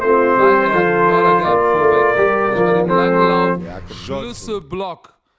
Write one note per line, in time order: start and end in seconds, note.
0.00 0.37 A3
0.00 0.74 C4
0.00 0.38 F4
0.00 1.43 C5
0.37 0.72 G3
0.37 0.71 G4
0.71 1.44 F3
0.71 2.16 F4
0.71 1.43 A4
1.43 1.79 A#3
1.43 2.87 A#4
1.43 2.86 D5
1.79 2.15 A3
2.16 2.53 G3
2.16 2.52 G4
2.53 3.61 F3
2.53 2.87 A#3
2.87 3.59 C4
2.87 3.59 A4
2.87 3.59 C5